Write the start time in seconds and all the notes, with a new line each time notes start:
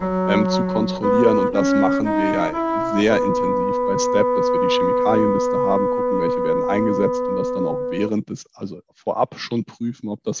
0.00 F#3
1.00 B3
1.52 C#4
2.03 D#4
2.52 E4
3.07 B3